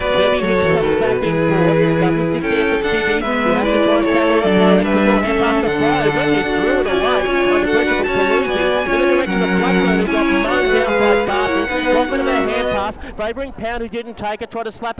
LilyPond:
<<
  \new Staff \with { instrumentName = "violin" } { \time 4/4 \tempo 4 = 149 d''4 cis''4 b'2~ | b'2 g''4 fis''4 | e''4 d''4 cis''4 d''4 | e''2 fis''2~ |
fis''4 gis''2 fis''4 | a''4 gis''2 fis''4~ | fis''4 gis''4 fis''4 f''4 | fis''2~ fis''8 e''8 dis''4 | }
  \new Staff \with { instrumentName = "violin" } { \time 4/4 b'4 a'2 gis'4~ | gis'2 a'2 | b'2 a'2 | b'4 a'2.~ |
a'4 d''4 cis''4 a'8 b'8 | cis''4 d''4 cis''4 ais'4~ | ais'4 cis''4. b'4. | cis''4 b'4 fis'2 | }
  \new Staff \with { instrumentName = "viola" } { \time 4/4 fis'2. e'4~ | e'2. d'4 | b4 e'2 d'4~ | d'4 cis'4 d'2 |
fis'2 f'4 fis'4~ | fis'2 f'4 cis'4~ | cis'4 e'4 fis'4 gis'4 | fis'8 e'8 dis'4 cis'4 b4 | }
  \new Staff \with { instrumentName = "cello" } { \time 4/4 b4 fis8 e8 dis8 b,8 e4~ | e2 cis'4 d'4 | gis2 a4 fis4 | g4 a4 d2 |
d'4 cis'8 b8 cis'8 d'4. | cis'4 b4 cis'4 fis4~ | fis4 cis'4 d'8 a8 gis4 | ais4 b4 ais4 b4 | }
>>